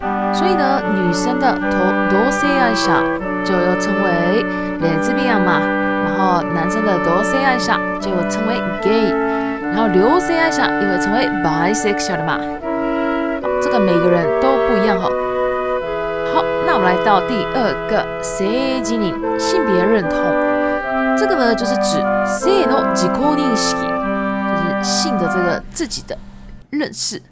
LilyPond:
<<
  \new Staff \with { instrumentName = "flute" } { \time 4/4 \tempo 4 = 75 g'4 a'4 b'4 cis''4 | d''2 b'2 | d''2 e''2 | fis''2.~ fis''8. e''16~ |
e''8. d''4 e''4 dis''4 e''16~ | e''1 | c''4 d''4 e''4 d''4 | c''4 d''2. | }
  \new Staff \with { instrumentName = "oboe" } { \time 4/4 d'2 g'2 | a'2 g'2 | a'2 b'4 a'4~ | a'2.~ a'8. ais'16~ |
ais'8. b'4 cis''4 b'4~ b'16~ | b'1 | a'4 g'2~ g'8 f'8 | e'4 a'4 g'4. f'8 | }
  \new Staff \with { instrumentName = "clarinet" } { \time 4/4 b4 d'2 e'4 | d'1~ | d'2. cis'4 | d'2.~ d'8. e'16~ |
e'8. fis'4 g'4 fis'4 gis'16~ | gis'2. e'4~ | e'4 d'4 c'4 b4 | c'2. b4 | }
  \new Staff \with { instrumentName = "bassoon" } { \time 4/4 g4 fis4 g4 fis8 e8 | fis2 g2 | fis2 g4 a4 | d2~ d8. d'4 cis'16~ |
cis'8. b4 ais4 b4 e16~ | e2. gis4 | a4 b4 c'4 g4 | a8 g8 f4 g2 | }
>>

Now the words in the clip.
所以呢，女生的多多色爱上就又称为两性恋嘛，然后男生的多色爱上就称为 gay，然后六色爱上又会成为 bisexual 的嘛。好，这个每个人都不一样哈。好，那我们来到第二个 s e x i n 性别认同。这个呢，就是指 “seino j i n s 就是性的这个自己的认识。